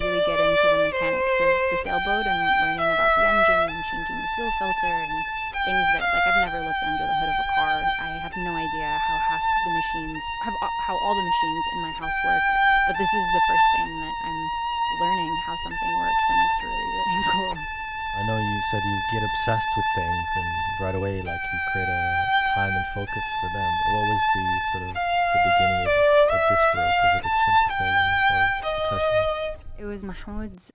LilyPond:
\new Staff \with { instrumentName = "violin" } { \time 4/4 \tempo 4 = 65 d''4 c''4 g''4 e''4 | a''2 g''8 f''8 g''4~ | g''4 a''2 ais''4~ | ais''4 g''4 a''4 ais''4~ |
ais''4 a''4 ais''4 a''4~ | a''2. g''4~ | g''4 a''2 f''4 | d''8 e''8 f''8 a''8 g''4 dis''4 | }